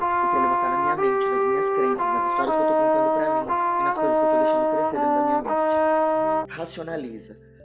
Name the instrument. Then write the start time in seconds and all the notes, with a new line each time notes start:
trombone
0.00 F4
0.97 G4
1.98 F4
2.46 D#4
3.48 F4
3.96 D#4
4.93 D4
5.48 D#4